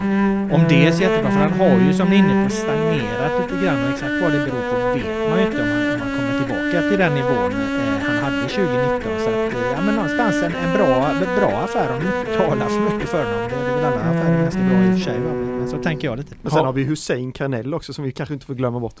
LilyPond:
\new Staff \with { instrumentName = "cello" } { \time 4/4 \tempo 4 = 120 g4 e4 a8 g8 fis4 | g4 a4 b4 cis'4 | d'4 b4 a4 d'4 | cis'4 d'4 b4 cis'4 |
d'8 cis'8 b4 a4 b8 cis'8 | d'4 c'4 cis'8 b8 ais4 | b8 a8 gis4 ais4 b4 | e4 fis4 b,2 | }